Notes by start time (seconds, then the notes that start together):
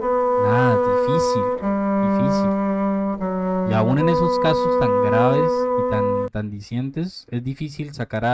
0.00 B3
1.61 G3
3.19 F#3
3.96 B3